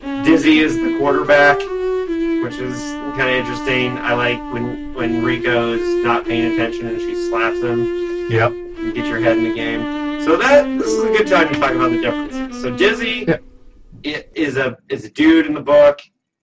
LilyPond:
\new Staff \with { instrumentName = "viola" } { \time 4/4 \tempo 4 = 144 cis'4 e'16 b16 e'4 fis'8 g'4 | fis'4 e'4 d'2~ | d'1 | e'4 f'2 e'4 |
f'1~ | f'4 e'8 d'8 e'4 d'4~ | d'4 c'4 a4 d'4 | e'4 d'8 c'8 b2 | }